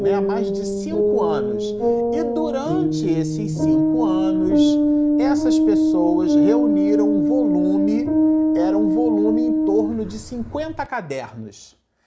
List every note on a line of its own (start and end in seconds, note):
0.00 0.90 G3
0.92 1.79 G#3
1.79 2.65 A#3
2.65 3.55 D#3
3.58 4.47 D#4
4.49 5.37 D4
5.37 6.26 D#4
6.26 8.05 D4
8.06 9.85 D#4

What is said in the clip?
né, há mais de cinco anos. E durante esses cinco anos, essas pessoas reuniram um volume, era um volume em torno de 50 cadernos.